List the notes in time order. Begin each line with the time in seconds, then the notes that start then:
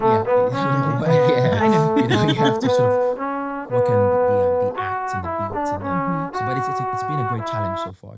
0.00 A3
0.25 B3
0.51 C#4
1.05 B3
1.57 A3
2.12 G#3
2.35 A3
2.65 B3
3.16 C#4
3.69 B3
4.76 F#4
5.24 E4
5.53 D4
5.80 C#4
6.33 F#4
7.38 E4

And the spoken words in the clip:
yeah, a lot more work. Yeah, Yeah, I know. you know, you have to sort of work on the, the um the act and the beat and the Mm-hmm. so. But it's it's, a, it's been a great challenge so far.